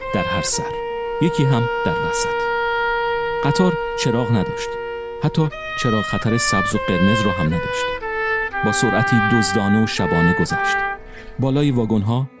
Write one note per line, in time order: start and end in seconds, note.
0.00 0.50 C5
0.52 5.50 A#4
5.50 6.25 D#5
6.26 6.74 D5
6.74 7.49 C5
7.50 8.00 B4
8.00 8.50 A4
8.51 9.96 G4
9.96 10.46 A4
10.48 10.98 G4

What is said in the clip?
در هر سر یکی هم در وسط. قطار چراغ نداشت. حتی چراغ خطر سبز و قرمز را هم نداشت. با سرعتی دزدانه و شبانه گذشت. بالای واگنها